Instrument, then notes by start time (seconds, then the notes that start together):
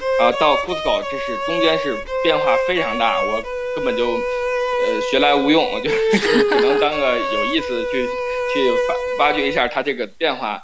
violin
0.00 C5
0.31 C#5
0.68 D#5
1.01 C#5
2.07 C5
2.75 C#5
3.43 B4
5.85 A4
6.20 G#4
6.91 C#5
7.56 B4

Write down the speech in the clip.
啊到库斯科这是中间是变化非常大，我根本就。呃，学来无用，就 就是只能当个有意思去去发挖掘一下它这个变化。